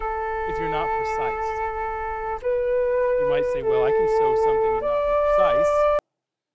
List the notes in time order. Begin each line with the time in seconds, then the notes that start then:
0.00 A4
2.42 B4
3.62 A4
4.81 D5